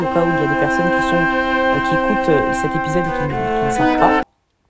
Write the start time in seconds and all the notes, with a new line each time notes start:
0.00 C4 E4 C5 G5
3.06 B3
3.29 A3 F#5
3.74 B3 D#4 B4
3.98 C4 A4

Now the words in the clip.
au cas où il y a des personnes qui, sont, qui écoutent cet épisode et qui, qui ne savent pas.